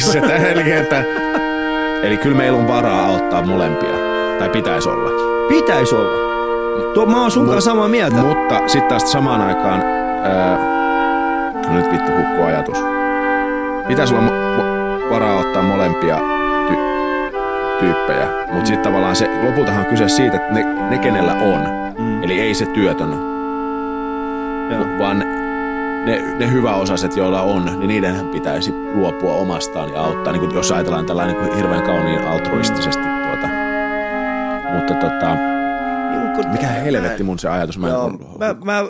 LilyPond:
<<
  \new Staff \with { instrumentName = "flute" } { \time 4/4 \tempo 4 = 52 g''2 f''4 dis''4 | d''2. g''4 | fis''4 g''4 fis''4 g''4~ | g''4 a''2 g''4~ |
g''4 fis''4 g''4 e''4~ | e''1~ | e''4 cis''2 c''4 | cis''4 dis''4 f''2 | }
  \new Staff \with { instrumentName = "oboe" } { \time 4/4 ais'2. c''4 | ais'2. g'4 | a'4 ais'4 a'4 g'4 | b'4 e''4 d''8 c''8 b'4 |
a'2 b'4 a'4~ | a'1~ | a'2. gis'4~ | gis'1 | }
  \new Staff \with { instrumentName = "clarinet" } { \time 4/4 dis'2 f'2~ | f'2. dis'4~ | dis'4 e'4 c'4 d'4 | g'2 fis'4 g'4 |
e'4 d'2 cis'4~ | cis'1~ | cis'2 fis'4 dis'4 | cis'4. c'8 cis'4 c'4 | }
  \new Staff \with { instrumentName = "bassoon" } { \time 4/4 dis4 dis'4 d'4 a4 | ais2. b4 | c'4 cis'4 a4 b4 | g4 c'4 d'4 e'4 |
cis'4 d'4 g4 a4~ | a1~ | a2 fis4 gis8 fis8 | f8 cis8 gis4 cis2 | }
>>